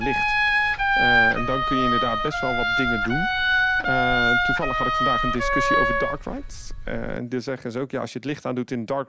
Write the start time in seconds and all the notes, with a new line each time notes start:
0.00 G#5
0.78 G5
1.35 D#5
2.31 F5
3.09 F#5
3.84 F5
4.60 D#5
5.38 C#5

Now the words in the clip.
licht. Uh, en dan kun je inderdaad best wel wat dingen doen. Uh, toevallig had ik vandaag een discussie over dark rides. Uh, en daar zeggen ze ook, ja, als je het licht aan doet in dark